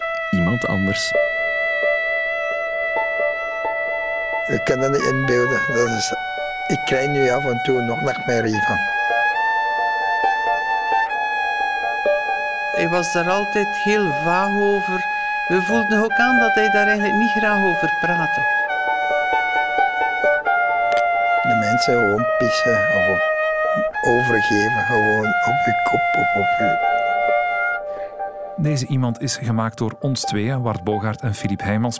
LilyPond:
\new Staff \with { instrumentName = "trumpet" } { \time 4/4 \tempo 4 = 69 e''1~ | e''4.~ e''16 cis''4 fis''4~ fis''16~ | fis''4.~ fis''16 gis''4 a''4~ a''16~ | a''8. gis''2.~ gis''16~ |
gis''2~ gis''8 g''4 gis''8~ | gis''4. fis''2 f''8~ | f''4. dis''2 gis''8~ | gis''4 f''2. | }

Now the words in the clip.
iemand anders. Ik kan dat niet inbeelden. Dat is, ik krijg nu af en toe nog nachtmerrie van. Hij was daar altijd heel vaag over. We voelden ook aan dat hij daar eigenlijk niet graag over praatte. De mensen gewoon pissen of overgeven, gewoon op je kop of op je deze iemand is gemaakt door ons tweeën, Wart Bogaert en Filip Heijmans.